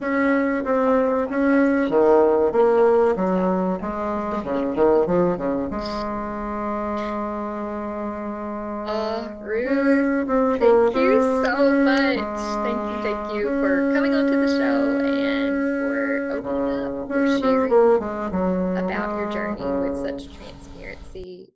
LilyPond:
\new Staff \with { instrumentName = "bassoon" } { \time 4/4 \tempo 4 = 95 cis'4 c'4 cis'4 dis4 | ais4 fis4 gis4 cis8 dis8 | f8 cis8 gis2.~ | gis2.~ gis16 cis'8.~ |
cis'16 c'8 ais8 c'4 cis'4 gis8.~ | gis4~ gis16 cis'2~ cis'8.~ | cis'2 cis4 cis'8 c'8 | ais8 gis8 fis4 gis4 cis4 | }